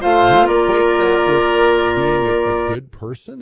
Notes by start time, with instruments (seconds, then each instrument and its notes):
0.00 bassoon A3, clarinet F4, oboe C5, flute F5
0.46 bassoon A#3, oboe A#4, flute D5